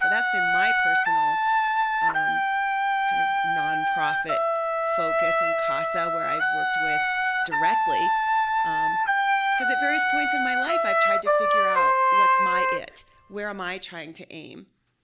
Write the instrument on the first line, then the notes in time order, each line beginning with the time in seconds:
trumpet
0.00 F#5
1.05 A5
2.13 G5
4.28 E5
6.39 F#5
7.50 A5
9.06 G5
9.60 F#5
10.68 E5
11.25 D5
11.75 C5